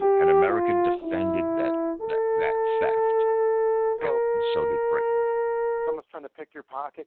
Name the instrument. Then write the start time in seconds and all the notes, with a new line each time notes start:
horn
0.00 G4
0.48 F4
1.01 E4
2.00 A4
3.99 A#4